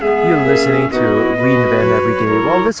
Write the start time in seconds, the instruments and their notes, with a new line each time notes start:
0.00 tuba G#3, clarinet B3, violin G#4, trumpet E5
0.44 tuba A#3, clarinet C#4
0.90 tuba B3, clarinet D#4, violin F#4, trumpet D#5
1.12 clarinet E4
1.38 clarinet F#4, violin B4
1.80 tuba F#3, trumpet C#5
2.25 clarinet E4, violin A#4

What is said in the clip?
you're listening to Reinvent Every Day. Well, it's